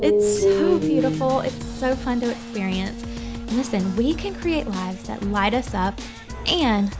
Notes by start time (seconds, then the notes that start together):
0.00 G#3
0.40 G3
0.79 D#3
1.16 A#3